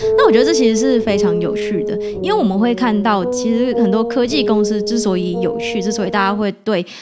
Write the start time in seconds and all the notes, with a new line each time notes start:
0.00 A3
1.07 G#3
2.14 F#3
3.20 B3
3.72 A#3
4.29 G#3
5.33 A#3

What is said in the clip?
那我觉得这其实是非常有趣的，因为我们会看到，其实很多科技公司之所以有趣，之所以大家会对